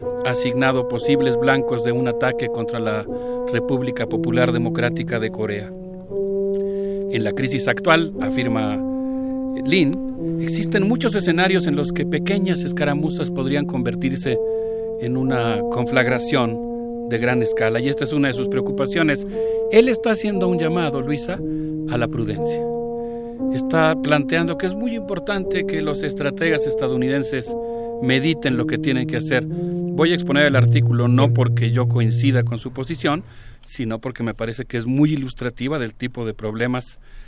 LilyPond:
\new Staff \with { instrumentName = "tuba" } { \time 4/4 \tempo 4 = 59 b4 ais2 b4 | e4 fis4 g2 | c'2 e4 f4~ | f2 a4 ais4~ |
ais4 a4 g4 a4 | ais4 dis4 ais4 c'4 | cis'4 g4 a4 ais4 | dis4 f4 ais,2 | }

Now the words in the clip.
asignado posibles blancos de un ataque contra la República Popular Democrática de Corea. En la crisis actual, afirma Lin, existen muchos escenarios en los que pequeñas escaramuzas podrían convertirse en una conflagración de gran escala, y esta es una de sus preocupaciones. Él está haciendo un llamado, Luisa, a la prudencia. Está planteando que es muy importante que los estrategas estadounidenses mediten lo que tienen que hacer. Voy a exponer el artículo no porque yo coincida con su posición, sino porque me parece que es muy ilustrativa del tipo de problemas